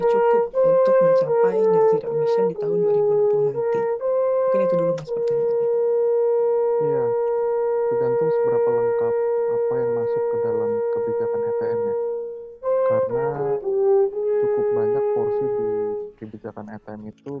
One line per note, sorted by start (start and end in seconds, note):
0.00 0.50 A#4
0.53 1.27 C5
1.27 1.50 A#4
1.50 2.01 A4
2.03 2.54 A#4
2.54 3.53 G#4
3.53 4.00 A#4
4.00 5.01 C5
5.07 12.62 A#4
12.62 13.10 C5
13.10 13.35 A#4
13.35 13.60 G#4
13.62 14.11 G4
14.11 16.13 G#4